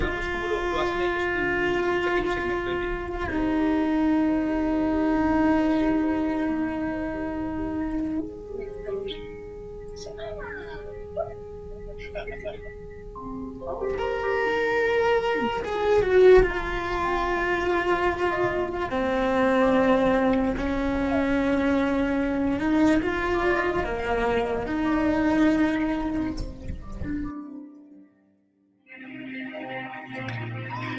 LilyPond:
\new Staff \with { instrumentName = "cello" } { \time 4/4 \tempo 4 = 73 f'1 | dis'1~ | dis'2 gis'2~ | gis'1~ |
gis'4 ais'2 gis'8 fis'8 | f'2. c'4~ | c'4 cis'2~ cis'8 dis'8 | f'4 ais4 dis'2 | }